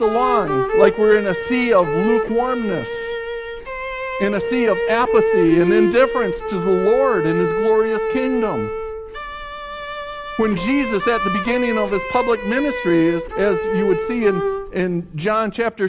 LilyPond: \new Staff \with { instrumentName = "viola" } { \time 4/4 \tempo 4 = 131 gis'4 g'8 a'8 ais'2 | a'4 ais'2. | c''4. ais'4. a'4 | f'4 ais'4 a'2~ |
a'1 | d''2. c''4 | d''4 b'4 c''4 b'4~ | b'4 a'2 g'4 | }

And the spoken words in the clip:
along like we're in a sea of lukewarmness, in a sea of apathy and indifference to the Lord and His glorious kingdom. When Jesus, at the beginning of his public ministry, as, as you would see in, in John chapter